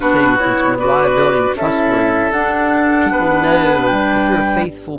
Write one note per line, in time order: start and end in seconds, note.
0.00 1.54 B3
0.00 0.37 D4
0.00 0.78 F#4
0.00 0.37 B4
0.37 0.77 E4
0.37 0.76 C#5
0.77 1.56 F#4
0.77 1.56 B4
0.77 1.55 D5
1.54 2.32 C#4
1.54 3.11 A4
1.54 2.32 E5
1.61 2.32 E4
2.32 3.10 D4
2.32 4.66 D4
2.32 3.86 F#5
3.11 3.89 B3
3.11 4.66 B4
3.86 4.66 G3
3.86 4.64 G5